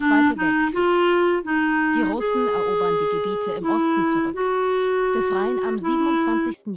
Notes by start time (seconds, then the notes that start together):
0.00 D4
0.35 D#4
0.72 F4
1.43 D#4
2.17 G#4
3.61 E4
4.33 F#4
5.80 E4